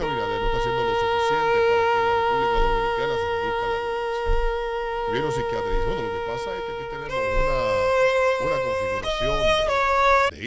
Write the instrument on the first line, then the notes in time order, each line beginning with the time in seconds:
violin
0.02 A#4
7.09 C5
9.03 D#5
9.68 C#5